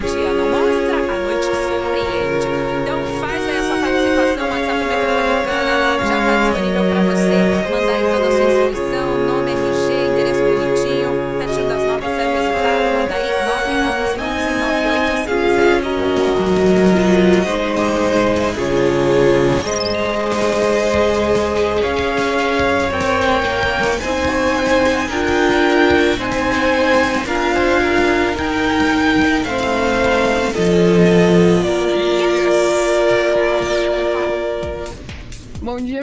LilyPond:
<<
  \new Staff \with { instrumentName = "violin" } { \time 4/4 \tempo 4 = 55 cis''2. fis''4 | f''4 fis''8 f''8 dis''2 | cis''2~ cis''8 dis''8 f''4 | fis''4 gis''4 f''8 dis''4.~ |
dis''4 cis''4 dis''2 | f''4 g''4 gis''4 g''4 | gis''4 f''4 g''4 f''4 | dis''4 d''2. | }
  \new Staff \with { instrumentName = "violin" } { \time 4/4 gis'4 ais'2~ ais'8 c''8 | cis''2. c''4 | gis'2. cis''4~ | cis''4 dis''4 gis'8 ais'4. |
c''4 gis'4 c''2 | cis''2 c''4 ais'4 | c''4 ais'16 c''16 ais'4. c''4 | a'4 ais'2. | }
  \new Staff \with { instrumentName = "viola" } { \time 4/4 f'2. fis'4 | gis'4 cis'4 ais'4 gis'8 fis'8 | f'2~ f'8 fis'8 gis'4 | ais'8 cis'16 ais'16 dis'4 f'8 fis'4 f'8 |
dis'4 f'4 gis'2~ | gis'4 ais'4 dis'4 f'4 | dis'4 f'4 dis'4 c'4 | f'1 | }
  \new Staff \with { instrumentName = "cello" } { \time 4/4 cis'4 ais4 cis4 dis'4 | cis'8 c'8 ais8 gis8 fis4 gis4 | cis2. cis'8 c'8 | ais4 c'4 cis'4 fis4 |
gis4 cis4 gis2 | cis'4 c'8 ais8 c'4 d'4 | c'4 d'4 dis'4 a4 | f4 ais2. | }
>>